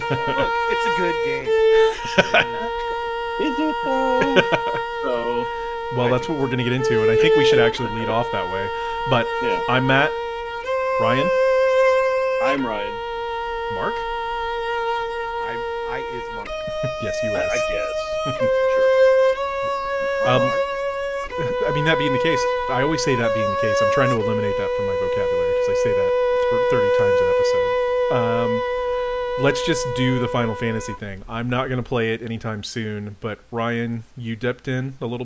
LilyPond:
\new Staff \with { instrumentName = "violin" } { \time 4/4 \tempo 4 = 62 ais'4. a'8 ais'2~ | ais'2. a'4 | ais'2. c''4~ | c''4 ais'2.~ |
ais'4 dis''2 c''4 | cis''2 b'2 | cis''4 b'2.~ | b'1 | }